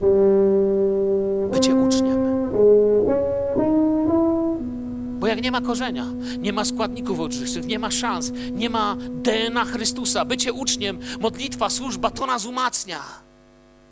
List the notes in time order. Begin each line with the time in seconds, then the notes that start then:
0.00 G3
1.50 C4
2.53 G#3
3.06 C#4
3.57 D#4
4.07 E4
4.58 B3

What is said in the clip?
Bycie uczniem. Bo jak nie ma korzenia, nie ma składników odżywczych, nie ma szans, nie ma DNA Chrystusa, bycie uczniem, modlitwa, służba, to nas umacnia.